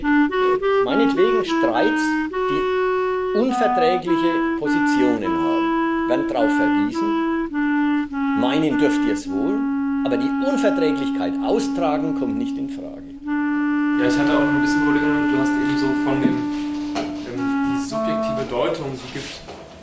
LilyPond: \new Staff \with { instrumentName = "clarinet" } { \time 4/4 \tempo 4 = 104 d'8 fis'8 g'8 cis'8 fis'8 e'8 dis'4 | fis'2 b4 e'4 | d'4 e'2 d'4 | e'4 d'4 cis'4 d'4 |
cis'1~ | cis'2. d'4~ | d'1~ | d'2 cis'4 a4 | }